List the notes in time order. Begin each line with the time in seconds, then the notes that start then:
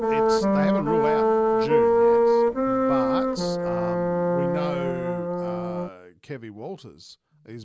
0.00 A3
0.40 G3
0.84 A3
1.67 A#3
2.54 C4
3.36 F3